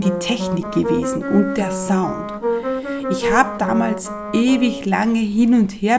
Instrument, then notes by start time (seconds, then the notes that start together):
bassoon
0.00 F3
0.38 F#3
0.61 G#3
0.82 A#3
1.00 C4
1.19 C#4
1.58 F#3
2.01 G#3
2.41 A#3
2.62 C4
2.83 C#4
3.01 C4
3.20 A#3
3.40 G#3
3.61 F#3
4.03 G#3
4.45 C#3